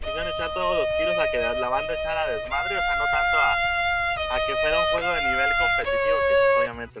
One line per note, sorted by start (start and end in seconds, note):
0.02 2.50 D#5
2.50 4.16 F5
4.16 5.00 D#5
5.00 5.83 F5
5.84 6.67 C#5